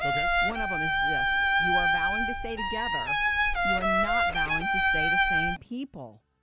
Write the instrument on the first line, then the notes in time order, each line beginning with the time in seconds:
violin
0.00 F5
0.54 G5
2.57 A#5
3.06 G#5
3.54 F5
3.81 E5
4.06 F5
4.34 G5
4.48 G#5
4.60 G5